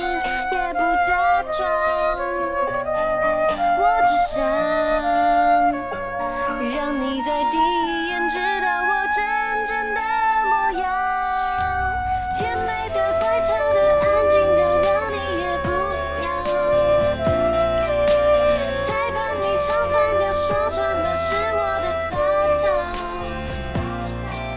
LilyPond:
\new Staff \with { instrumentName = "flute" } { \time 4/4 \tempo 4 = 84 fis''4 f''4 dis''4 cis''4 | dis''4 f''4 dis''4 f''4 | cis''2 ais''4 gis''4~ | gis''2 a''4 fis''4~ |
fis''2 e''4 d''4~ | d''4 cis''2 d''4 | e''4 d''4 cis''4 d''4~ | d''4 e''2 d''4 | }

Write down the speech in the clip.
也不假装。只想让你在第一眼知道我真